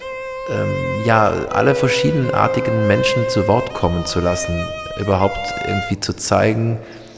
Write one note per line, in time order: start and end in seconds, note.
0.00 1.48 C5
1.49 2.22 B4
2.22 3.70 C5
3.70 5.18 D#5
5.20 5.93 F5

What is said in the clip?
ähm, ja, alle verschiedenartigen Menschen zu Wort kommen zu lassen, überhaupt irgendwie zu zeigen,